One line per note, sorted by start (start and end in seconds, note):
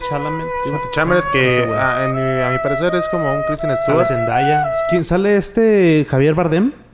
0.00 1.06 B4
1.06 1.42 C#5
1.43 2.12 D#5
2.12 2.84 E5
2.85 3.56 D#5
3.57 4.29 E5
4.29 4.63 F#5
4.63 4.99 E5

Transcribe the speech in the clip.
Chalamet. Timothy Cha- Chalamet, que a, en mi, a mi parecer es como un Sale Stewart. Zendaya. ¿Quién sale este Javier Bardem?